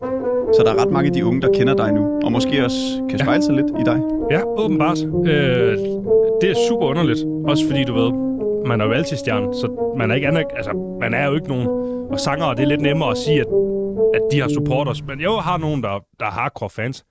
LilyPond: \new Staff \with { instrumentName = "tuba" } { \time 4/4 \tempo 4 = 129 c'8 b8 a8 g8 f4 g4 | d'4 c'2 d'4 | dis'4 ais4 dis4 f4 | g4 a4 ais4 dis4 |
dis'8 cis'8 c'4 gis4 cis'4 | b4 ais8 fis8 cis'4 fis4~ | fis4 b4 cis'4 d'8 cis'8 | b8 a8 g4 a4 d4 | }